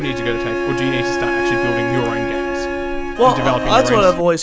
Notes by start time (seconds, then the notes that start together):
0.00 C#4 F4 C#5 G#5
3.15 C4 D#4 D#5